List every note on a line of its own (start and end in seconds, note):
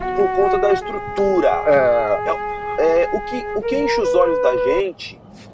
0.00 0.80 F#4
0.80 3.60 G#4
3.61 4.01 A#4
4.01 4.80 B4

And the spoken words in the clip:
por conta da estrutura. É. É, o, que, o que enche os olhos da gente